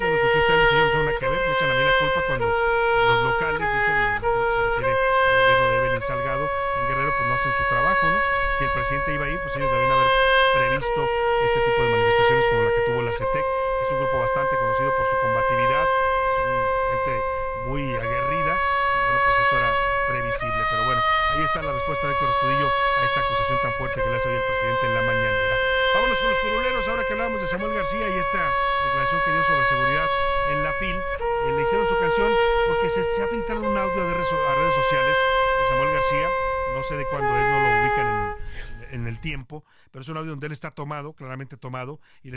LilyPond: \new Staff \with { instrumentName = "oboe" } { \time 4/4 \tempo 4 = 50 ais'4 c''4 ais'4 gis'8 ais'8 | c''4 cis''2. | c''4 ais'2 c''4~ | c''2. cis''4~ |
cis''4 dis''4 cis''2 | c''2. cis''4~ | cis''2 ais'2 | c''2. gis'4 | }